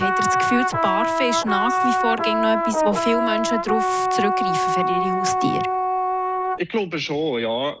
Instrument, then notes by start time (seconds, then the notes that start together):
trombone
0.00 F#4
0.73 E4
1.46 F#4
2.19 E4
2.73 D#4
2.94 E4
3.67 F#4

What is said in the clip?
Habt ihr das Gefühl, das Barfe ist nach wie vor noch etwas, wo viele Menschen darauf zurückgreifen für ihre Haustiere? Ich glaube schon, ja.